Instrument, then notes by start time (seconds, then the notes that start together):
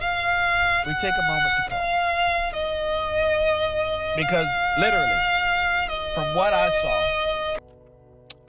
violin
0.00 F5
0.85 F#5
1.69 F5
2.52 D#5
4.21 F5
5.88 D#5